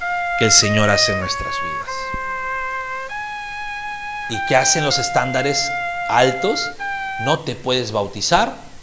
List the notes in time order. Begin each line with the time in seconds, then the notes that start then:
0.00 F5
0.62 D#5
1.21 C#5
1.86 C5
3.08 G#5
4.32 G5
4.90 F5
6.78 G5